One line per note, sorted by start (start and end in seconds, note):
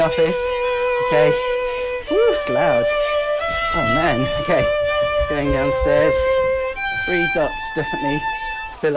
0.00 2.02 B4
2.06 3.40 D5
3.40 4.06 E5
4.06 5.41 D5
5.44 6.75 C5
6.75 7.39 G5
7.39 8.73 A5